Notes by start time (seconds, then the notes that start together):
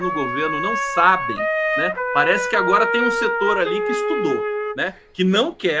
0.00 C#5
1.36 D#5
1.96 B4
2.52 A#4
3.65 G#4